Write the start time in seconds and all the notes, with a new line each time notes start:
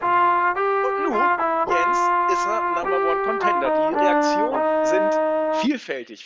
0.01 F4
0.55 G4
1.13 F4
1.38 E4
1.69 F4
2.84 G4
3.41 F4
3.65 D#4
3.94 D4
4.55 D#4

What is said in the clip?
von daher, ja. Und nu, Jens, ist er Number One Contender. Die Reaktionen sind vielfältig.